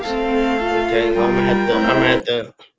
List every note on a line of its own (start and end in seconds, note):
0.00 1.15 A3
0.00 1.12 A4
0.00 1.09 F5
0.06 0.60 C4
0.60 1.69 F4
1.14 1.68 G3
1.14 2.20 A#4
1.14 2.20 G5
1.68 2.20 C4
1.68 2.20 E4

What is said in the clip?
So Okay. Well, I'm gonna have to. I'm- I'm gonna have to.